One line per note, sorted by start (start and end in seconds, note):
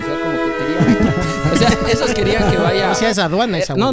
0.00 0.52 E4
0.00 1.57 G#4
0.00 1.05 B4
0.00 2.09 E5
0.52 1.03 D#4
1.03 2.08 C#4
1.03 2.11 C#5
1.57 3.13 A4
2.09 3.13 B3
2.09 3.13 D#5
2.09 3.13 F#5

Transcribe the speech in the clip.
O sea, como que querían. o sea, esos querían que vaya. O sea, es aduana Eh, esa no, hueva.